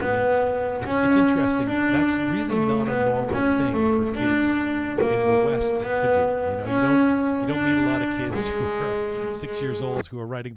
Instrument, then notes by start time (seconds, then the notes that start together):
double bass
0.00 B3
0.84 C#4
1.67 D4
2.49 A3
2.87 B3
3.32 C#4
3.73 A3
4.15 D4
5.01 A#3
5.83 B3
6.65 C#4
7.48 D4
8.33 G#3